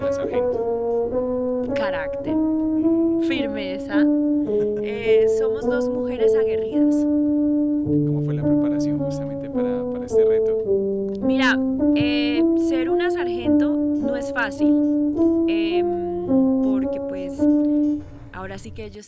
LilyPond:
\new Staff \with { instrumentName = "tuba" } { \time 4/4 \tempo 4 = 107 cis'8 b8 ais4 b4 cis'4 | dis'4 e'4 cis'4 d'4 | gis4 a4 b4 a4 | d'2 d4 d'4 |
cis'4 b4 a4 g4 | c'4 d'4 e'4 f'4 | d'4 cis'4 d'4 e'4 | f'4 c'4 cis'4 d'4 | }